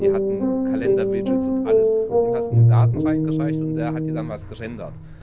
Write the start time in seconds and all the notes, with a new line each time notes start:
0.00 G3
0.39 C4
0.83 G3
1.25 C4
1.66 A3
2.10 A#3
2.50 A#2
2.94 D#3